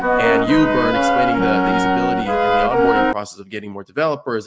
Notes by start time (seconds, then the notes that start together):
0.00 B3 F#4 D#5
0.21 A#3 C#4
0.45 G#3 D#4 B4
0.90 C#3 C#4 F5
1.32 F#3 A#4 F#5
2.24 G#3 G#4 B4 F5
2.68 A#3 C#4 A#4 F#5
2.93 C4 D#4